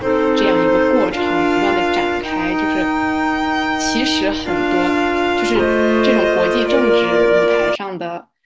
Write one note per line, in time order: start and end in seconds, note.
0.00 1.11 C4
0.00 1.12 D#4
0.00 1.12 A4
0.00 1.11 C5
1.11 2.22 D4
1.11 2.25 F4
1.11 5.56 A#4
1.11 2.22 F5
2.22 4.44 D#4
2.22 4.45 G5
4.44 5.55 D4
4.44 7.75 F4
4.44 5.56 F5
5.56 6.66 A3
5.56 6.67 C5
5.56 6.67 D#5
6.66 7.75 A#3
6.66 7.75 A#4
6.66 7.75 D5